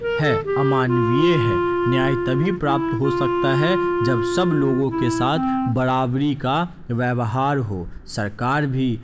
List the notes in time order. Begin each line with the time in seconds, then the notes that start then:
0.00 A#4
0.21 A4
0.44 G4
0.85 F4
2.62 E4
3.00 F4
4.88 E4
5.31 C4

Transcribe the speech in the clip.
है, अमानवीय है। न्याय तभी प्राप्त हो सकता है जब सब लोगों के साथ बराबरी का व्यवहार हो। सरकार भी